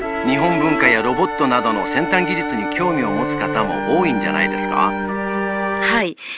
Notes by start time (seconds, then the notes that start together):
0.00 C#4 E4 A4 E5
0.91 D4 F#5
2.76 D3 C5
3.68 G3 A#4 G5
5.07 G4 D5